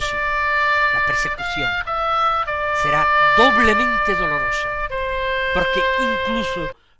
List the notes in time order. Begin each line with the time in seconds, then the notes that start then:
0.00 D5
1.37 F5
1.86 E5
2.46 D5
4.90 C5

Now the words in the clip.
sí, la persecución será doblemente dolorosa, porque incluso